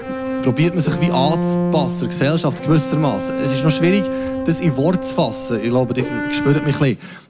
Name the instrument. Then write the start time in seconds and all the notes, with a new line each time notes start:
double bass
0.00 C4
0.90 F3
2.56 C4
6.02 D4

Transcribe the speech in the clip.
probiert man sich wie anzupassen, der Gesellschaft gewissermaßen. Es ist noch schwierig, das in Wort zu fassen. Ich glaube, die spürt mich ein bisschen.